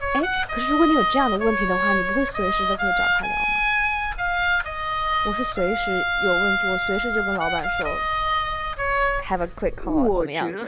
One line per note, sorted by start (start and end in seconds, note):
0.00 0.22 C#5
0.22 0.45 F#5
0.48 1.39 D#5
1.39 2.31 C#5
2.33 2.78 D#5
2.78 3.22 F5
3.22 4.15 G#5
4.17 4.63 F5
4.64 5.55 D#5
5.55 7.39 F5
7.39 7.62 F#5
7.62 7.84 F5
7.84 8.76 D#5
8.77 9.23 C#5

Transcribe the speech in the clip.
哎，可是如果你有这样的问题的话，你不会随时都可以找他聊吗？我是随时有问题，我随时就跟老板说，have a quick call，怎么样？